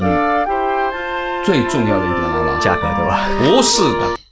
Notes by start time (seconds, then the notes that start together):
0.00 D4 A4 D5 F5
0.45 E4 G4 C5 G5
0.91 F4 A5
1.64 E4
1.85 D4 D5
2.07 C4
2.32 A#3
2.58 A3
2.80 G3 A#3 A#5
3.24 G4 D#5
3.48 A3
3.70 A#3 F4 D5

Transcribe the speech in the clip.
嗯，最重要的一点来了啊，价格对吧？不是的，